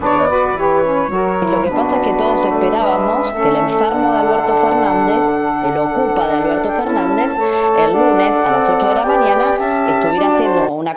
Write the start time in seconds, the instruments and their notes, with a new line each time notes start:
0.00 bassoon B3, saxophone D4 C#5, flute D5
0.28 saxophone F#4 B4
0.53 bassoon E3, saxophone G4, flute C#5
0.84 saxophone C#4
1.09 bassoon F#3, saxophone F#4 A#4
1.40 saxophone E4
1.65 bassoon B2, saxophone D4 F#4, flute B4
2.22 bassoon B3
2.49 bassoon A3
2.78 bassoon G#3, saxophone B4, flute E5
3.32 bassoon A3, saxophone C#4 A4
3.86 bassoon D3, saxophone D4, flute F#5
6.28 bassoon D4
6.68 flute G5
6.80 bassoon C#4, saxophone E4, flute A5
7.36 bassoon A3, saxophone A4 C#5
7.91 bassoon D4, saxophone D5, flute F#5
8.47 bassoon C4
9.01 bassoon B3, saxophone G4, flute G5
9.58 bassoon C#4, saxophone E5, flute A5
10.15 bassoon D4, saxophone F#4 D5
10.42 saxophone C5